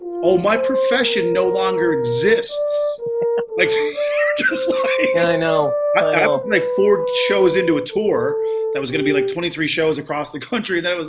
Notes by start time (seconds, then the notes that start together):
0.00 F4
0.51 C5
1.00 A#4
2.49 D5
2.98 A#4
3.48 A4
3.93 D5
4.48 C5
5.45 D5
6.19 C5
6.41 B4
7.89 A4
8.89 G4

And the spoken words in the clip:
"Oh, my profession no longer exists." like just like Yeah, I know. I, I I was like four shows into a tour that was going to be like 23 shows across the country, and then it was